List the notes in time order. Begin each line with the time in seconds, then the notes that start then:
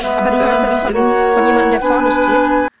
0.00 G#3 B3 B4 E5
0.92 A#3 F#4 C#5 F#5
1.34 E4
1.79 B3 D4 B4 G#5